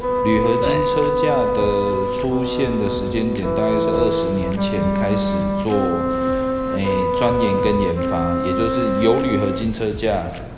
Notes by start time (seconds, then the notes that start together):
0.00 B3
2.27 B2
3.40 E3
4.55 G3
5.67 C4
6.81 B3
7.94 C4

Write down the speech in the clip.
铝合金车架的出现的时间点大概是二十年前开始做诶钻研跟研发，也就是有铝合金车架